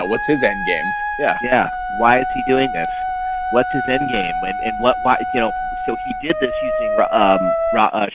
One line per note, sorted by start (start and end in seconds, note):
0.00 1.56 G#5
1.57 6.24 F#5
6.27 7.03 D#5
7.03 7.80 E5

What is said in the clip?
now? What's his end game? Yeah, yeah. Why is he doing this? what's his end game and, and what why you know so he did this using um, uh,